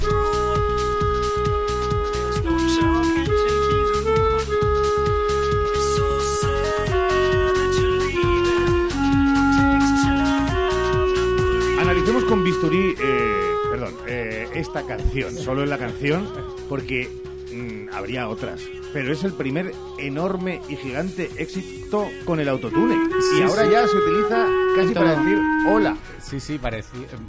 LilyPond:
\new Staff \with { instrumentName = "clarinet" } { \time 4/4 \tempo 4 = 74 gis'2. e'4 | gis'4 a'8 gis'2~ gis'8~ | gis'8 fis'4. f'4 cis'4~ | cis'4 fis'2. |
gis'4 fis'2.~ | fis'1~ | fis'1 | e'8 fis'8 gis'4 fis'8. e'16 dis'4 | }